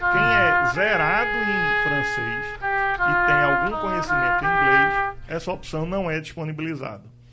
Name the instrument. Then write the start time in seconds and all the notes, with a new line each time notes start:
oboe
0.00 F4
0.75 G#4
2.61 G4
2.98 F4
3.70 D#4
4.07 F4
4.42 G4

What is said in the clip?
Quem é zerado em francês e tem algum conhecimento em inglês, essa opção não é disponibilizada.